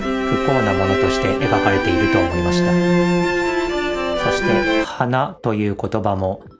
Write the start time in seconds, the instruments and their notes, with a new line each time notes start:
0.00 viola C4, cello C4, violin G4 E5
1.39 cello B3, viola D4, violin G5
1.82 cello C4, viola E4, violin C5
2.30 cello F3, viola F4, violin A5
3.23 cello F4
3.45 cello E4
3.68 cello D4, violin D5
3.94 cello C4
4.16 cello B3, viola G4, violin G5
4.40 cello G3, viola F4, violin B4
4.64 cello A3, viola E4, violin C5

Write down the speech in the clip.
不幸なものとして描かれていると思いました。そして「花」という言葉も